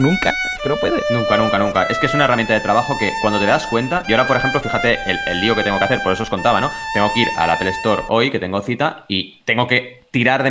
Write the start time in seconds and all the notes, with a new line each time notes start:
0.00 F#5
0.58 D5
1.75 E5
2.30 A5
4.04 G5
4.62 F5
4.92 G5
6.36 A5